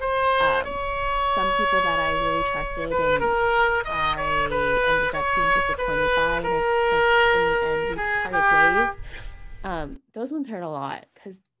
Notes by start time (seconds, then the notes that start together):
0.00 C5
0.64 C#5
2.90 B4
3.20 A#4
3.84 D#5
4.16 C#5
4.50 B4
5.13 C#5
5.77 B4
6.43 A#4
7.96 G#4
8.32 G4